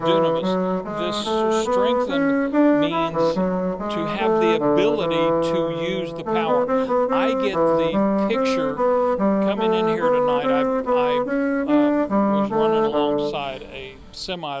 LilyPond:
\new Staff \with { instrumentName = "bassoon" } { \time 4/4 \tempo 4 = 144 e4 fis4 gis4 a4 | b4 cis'4 d'4 e'8 e8 | fis4 gis4 a4 d4 | e2. a8 b8 |
c'8 b8 c'4 e4 g4 | c'4 b4 g4 a4 | b4 c'4 b4 cis'4 | d'4 g4 a4 d4 | }